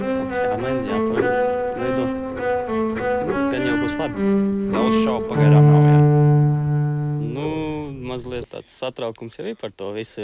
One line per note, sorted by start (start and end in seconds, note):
0.00 0.29 C4
0.29 0.59 B3
0.60 0.87 C4
0.87 1.17 A3
1.20 1.77 B3
1.77 2.37 C4
2.38 2.67 B3
2.67 2.97 A3
2.99 3.28 B3
3.31 3.56 C#4
3.56 4.14 D4
4.14 4.73 G3
4.76 5.34 A3
5.34 7.42 D3